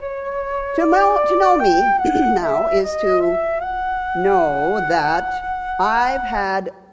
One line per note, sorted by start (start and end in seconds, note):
0.00 0.78 C#5
0.78 1.59 D5
1.59 1.98 G5
1.98 2.38 F#5
2.41 2.82 E5
2.82 3.20 D#5
3.20 3.60 E5
3.60 6.43 F#5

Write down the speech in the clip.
To know, to know me now is to know that I've had